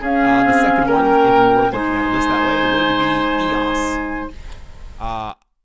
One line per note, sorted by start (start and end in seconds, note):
0.00 0.43 C#4
0.00 1.73 C#4
0.00 0.86 G#4
0.00 0.89 F5
0.44 0.86 C4
0.86 1.71 A#3
0.86 1.71 A#4
0.86 1.72 G5
1.71 4.28 G#3
1.71 4.30 D#4
1.71 4.29 C5
1.71 4.29 G#5